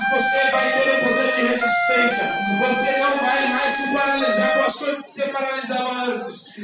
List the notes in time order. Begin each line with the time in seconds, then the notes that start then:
0.00 G5
0.52 D#5
1.60 F5
2.10 G5
3.15 G#5
4.20 D#5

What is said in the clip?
Você vai ter o poder de resistência. Você não vai mais se paralisar com as coisas que você paralisava antes.